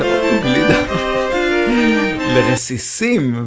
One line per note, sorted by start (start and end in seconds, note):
0.00 0.41 A3
0.00 0.21 F4
0.00 0.41 C5
0.00 0.21 F5
0.21 0.43 E4
0.21 0.43 A5
0.41 0.85 B3
0.41 0.88 D4
0.41 0.84 D5
0.41 0.87 G5
0.86 1.31 C4
0.86 1.31 G4
0.86 1.49 C5
0.86 1.30 D#5
1.30 1.72 D4
1.30 1.73 F4
1.30 1.73 F5
1.49 2.14 A#4
1.72 2.16 D#4
1.72 1.95 D#4
1.72 2.18 G5
1.95 2.06 D4
2.06 2.58 D#4
2.16 2.58 C4
2.16 2.58 C5
2.16 2.58 A5